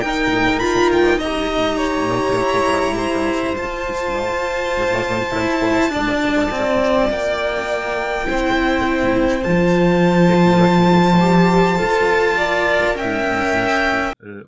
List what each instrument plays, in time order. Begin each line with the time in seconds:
0.00 cello D#4, viola D#4, violin A#4 G5
0.59 viola F4, violin B5
0.91 violin G5
1.18 viola G4, violin D#5 A#5
1.76 violin C#5
2.37 cello E4
2.97 violin C5
3.55 viola F4, cello F4, violin A5
5.30 cello E4
5.89 cello D4, violin D5
6.50 cello C4
7.09 cello A#3, violin G5
8.25 cello C4, viola E4, violin C5
9.43 cello F3, viola F4, violin A5
11.19 viola G4
11.76 cello F4, viola A4
12.37 viola A#4, violin D5
12.95 cello C#4, violin E5 G5